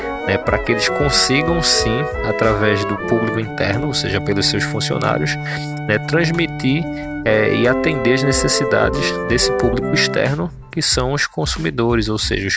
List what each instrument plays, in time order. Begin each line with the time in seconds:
0.00 tuba A#3, trombone C#4, horn A#4, trumpet F#5
0.21 tuba B3, trombone D#4
0.40 tuba C#4, trombone E4, trumpet E5
0.46 horn G#4
0.65 trombone G#4, horn B4, trumpet D#5
0.85 tuba F#3, trombone F#4, trumpet E5
1.09 horn A#4
1.28 tuba B3, horn B4, trumpet D#5
1.71 tuba A3
2.13 tuba G#3, trombone E4, trumpet E5
2.58 tuba A3, horn A4, trumpet C#5
2.75 tuba G3
2.97 tuba F3, trombone A3, trumpet D5
3.21 tuba E3
3.41 tuba D3, trombone D4, trumpet F#5
6.80 tuba D4
7.22 tuba B3, horn G4, trumpet D5
7.64 trombone C4, tuba C4, trumpet E5
8.35 tuba B3
8.50 tuba A3, horn A4
8.74 tuba G3
8.92 tuba F3, trumpet D5
9.38 tuba G3, trombone B3, horn G4
9.78 tuba C3, trombone G3, trumpet E5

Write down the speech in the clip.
Né, para que eles consigam sim, através do público interno, ou seja, pelos seus funcionários, né, transmitir é, e atender as necessidades desse público externo, que são os consumidores, ou seja, os